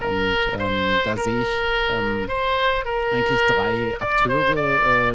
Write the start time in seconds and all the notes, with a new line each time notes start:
0.00 A#4
0.58 C5
1.16 A#4
2.28 C5
2.84 A#4
4.00 D5
4.28 C5
4.55 D5